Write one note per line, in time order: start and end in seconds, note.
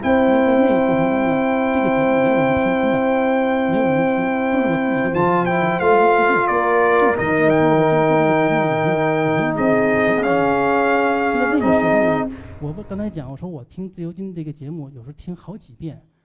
0.00 5.13 C4
0.00 5.11 E4
0.00 6.49 C5
0.00 5.14 G5
5.12 5.80 F3
5.12 5.46 F4
5.12 5.45 A5
5.45 5.81 E4
5.45 5.79 G5
5.79 6.48 A3
5.79 7.15 F4
5.79 6.47 F5
6.47 7.17 A#3
6.47 9.54 A#4
6.47 7.15 D5
7.15 9.57 D#3
7.15 10.22 D#4
7.15 7.49 D#5
7.49 9.54 G5
9.54 10.21 C4
9.54 12.27 G#4
9.54 10.23 D#5
10.21 11.57 C#4
10.21 11.60 C#4
10.21 11.59 F5
11.60 12.30 C4
11.60 12.29 D#4
11.60 12.28 D#5